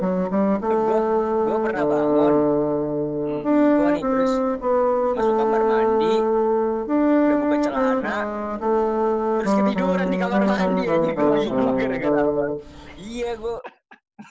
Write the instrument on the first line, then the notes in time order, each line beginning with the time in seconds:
bassoon
0.00 F#3
0.30 G3
0.61 A3
1.74 D3
3.42 D4
4.01 C4
4.60 B3
5.15 A3
6.86 D4
7.73 C4
8.02 G#3
8.60 A3
9.44 G3
9.74 F#3
10.30 G3
10.57 F#3
10.85 E3
11.15 D3
11.48 C3
12.00 D3